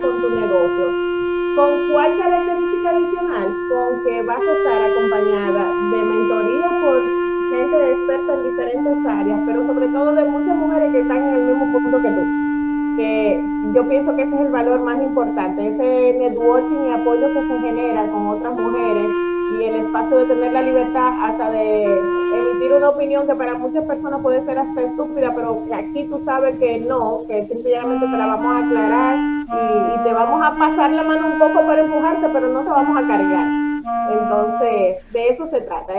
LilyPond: \new Staff \with { instrumentName = "clarinet" } { \time 4/4 \tempo 4 = 55 f'1 | g'4 f'2. | d'1~ | d'2. dis'4~ |
dis'4 f'4 dis'2 | f'4 dis'2.~ | dis'4. c'8 d'4 ais4 | dis'2 d'4 ais4 | }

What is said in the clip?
con tu negocio. ¿Con cuál característica adicional? Con que vas a estar acompañada de mentoría por gente experta en diferentes áreas, pero sobre todo de muchas mujeres que están en el mismo punto que tú que yo pienso que ese es el valor más importante, ese networking y apoyo que se genera con otras mujeres y el espacio de tener la libertad hasta de emitir una opinión que para muchas personas puede ser hasta estúpida, pero aquí tú sabes que no, que simplemente te la vamos a aclarar y, y te vamos a pasar la mano un poco para empujarte, pero no te vamos a cargar. Entonces, de eso se trata,